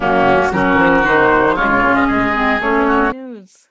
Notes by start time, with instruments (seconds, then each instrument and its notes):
0.00 bassoon F#2, clarinet A#3, oboe C#4, flute F#4
0.52 bassoon F#3, clarinet C#4, oboe F#4, flute A#4
0.77 bassoon F3
1.04 bassoon D#3, clarinet D#4, flute C5
1.55 bassoon C#3, clarinet G#3, oboe F4, flute C#5
1.82 clarinet C#4
1.95 flute D#5
2.07 bassoon G#3, oboe G#4
2.33 clarinet C4
2.60 bassoon A3, clarinet C#4, flute C#5
2.87 oboe F#4